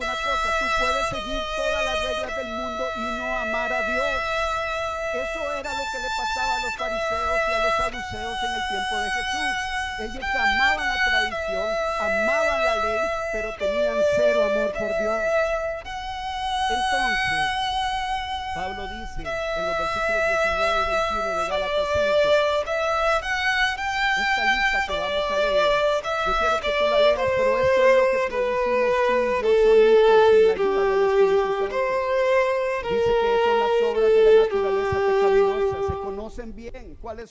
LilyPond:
\new Staff \with { instrumentName = "violin" } { \time 4/4 \tempo 4 = 53 e''4 dis''4 e''2~ | e''4 a''4 e''4 fis''4~ | fis''4 g''8 fis''8 e''2 | d''4 e''4 fis''2~ |
fis''4 e''2 d''4 | e''8 fis''8 g''4 d''4 e''8 d''8 | c''4 b'4 a'4 g'4 | c''4 ais'4 a'8 g'4. | }